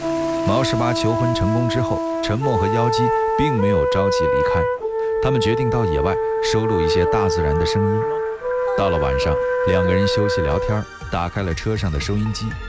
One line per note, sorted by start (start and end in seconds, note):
0.00 2.40 E4
2.40 3.58 A4
3.58 4.78 B4
4.80 8.40 A4
8.41 10.81 B4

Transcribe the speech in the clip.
毛十八求婚成功之后，陈默和妖姬并没有着急离开，他们决定到野外收录一些大自然的声音。到了晚上，两个人休息聊天，打开了车上的收音机。